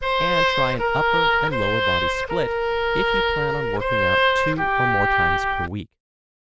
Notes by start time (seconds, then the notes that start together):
0.01 C5
0.78 A#4
1.51 C5
2.28 A#4
3.80 C5
4.56 G4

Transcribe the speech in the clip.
and try an upper and lower body split if you plan on working out two or more times per week.